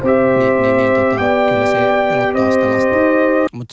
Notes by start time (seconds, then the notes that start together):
0.00 C4 G4 C5
0.06 E5
1.17 B3 D5 G5
2.33 C4 C5 D#5
2.91 D#4